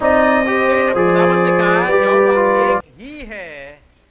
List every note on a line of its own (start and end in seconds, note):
0.00 0.94 C4
0.00 0.45 D#4
0.00 0.47 D5
0.00 0.96 D#5
0.46 0.93 G4
0.46 1.85 C5
0.94 1.86 F3
0.94 1.88 G#4
0.94 2.80 D5
1.85 2.80 G3
1.85 2.35 G4
1.85 2.79 B4
2.35 2.80 F4